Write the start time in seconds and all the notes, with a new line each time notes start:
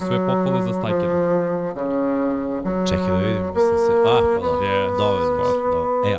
0.00 F#3
0.86 F3
1.74 C#3
2.64 F#3
3.54 A#3
4.40 B3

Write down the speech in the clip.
sve pohvale za Stajkena. Čekaj da vidim, sam se... Ah, pa da, Yes, dovoljno. skoro. Da. E,